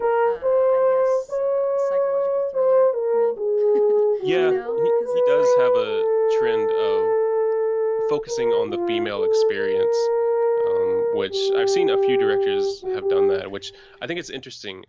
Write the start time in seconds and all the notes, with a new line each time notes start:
0.00 A#4
0.42 C5
1.28 C#5
2.53 C5
2.93 A#4
3.36 G#4
4.19 F#4
4.64 A#4
5.05 B4
5.85 A4
8.27 A#4
8.68 F4
9.15 A4
9.55 A#4
11.29 G4
12.82 F#4
13.01 G4